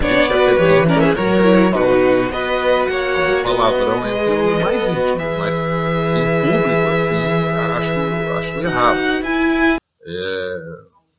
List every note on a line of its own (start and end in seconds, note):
0.00 0.57 B3
0.00 0.30 D4
0.00 0.29 C#5
0.00 0.57 D5
0.29 0.58 F#4
0.29 0.86 B4
0.57 1.15 E3
0.57 0.86 G4
0.57 0.86 C#5
0.86 1.15 C#4
0.86 1.01 A#4
0.86 1.00 D5
1.00 1.15 G#4
1.00 1.14 E5
1.15 1.74 F#3
1.15 1.43 F#4
1.15 1.73 A#4
1.15 1.73 C#5
1.43 1.72 E4
1.72 2.29 B2
1.72 2.30 D#4
1.72 2.32 F#4
1.72 2.31 B4
2.29 2.87 B3
2.29 4.05 F#4
2.29 2.91 B4
2.29 2.85 D#5
2.85 3.46 A#3
2.85 3.46 C#5
2.85 3.43 F#5
3.46 4.02 B3
3.46 9.78 B4
3.46 5.18 D#5
4.02 4.60 G#3
4.02 4.62 G#4
4.62 5.17 B3
4.62 4.91 A4
4.91 5.19 F#4
5.17 8.63 E3
5.17 8.64 G#4
5.17 8.64 E5
8.64 9.22 D#4
8.64 9.22 F#4
8.64 9.22 F#5
9.22 9.78 E4
9.22 9.78 G#5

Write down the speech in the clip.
gente até brinca, a gente até fala algum palavrão entre os mais íntimos, mas em público, assim, acho, acho errado. É,